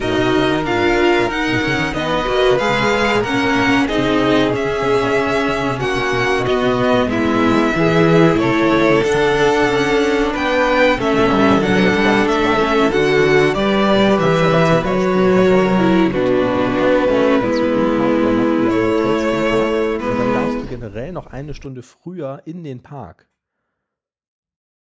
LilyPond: <<
  \new Staff \with { instrumentName = "violin" } { \time 4/4 \tempo 4 = 93 dis''4 f''4 fis''4 dis''4 | f''4 fis''4 dis''4 e''4~ | e''4 fis''4 dis''4 e''4~ | e''4 cis''4 fis''2 |
g''4 e''4 fis''4 e''4 | fis''4 d''4 e''4 cis''4~ | cis''4 b'2.~ | b'4 cis''2 b'4 | }
  \new Staff \with { instrumentName = "violin" } { \time 4/4 ais'2. b'4~ | b'4 ais'4 gis'2~ | gis'4 fis'2 e'4 | gis'4 a'2. |
b'4 a'2.~ | a'4 b'2. | ais'4 fis'2 e'4~ | e'1 | }
  \new Staff \with { instrumentName = "viola" } { \time 4/4 fis'4 f'4 dis'4. fis'8 | gis'4 cis'4 dis'4 cis'4~ | cis'2 b2 | e'2 d'2~ |
d'4 cis'4 d'4. cis'8 | fis'4 g'2 fis'4~ | fis'8 e'8 d'4. cis'8 b4~ | b4 a2 b4 | }
  \new Staff \with { instrumentName = "cello" } { \time 4/4 dis'4 d'4 dis'8 cis'8 b8 ais8 | gis4 ais4 c'4 cis'4~ | cis'4 ais4 b4 gis4 | e4 a4 d'4 cis'4 |
b4 a8 g8 fis8 g8 a4 | d4 g4 e4 fis4~ | fis4 b,4 b8 a8 gis4~ | gis4 a2 gis4 | }
>>